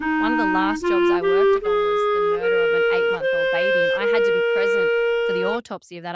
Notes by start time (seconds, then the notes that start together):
0.00 D#4
0.80 F4
1.20 G4
1.60 G#4
2.39 A#4
3.20 C5
4.00 A#4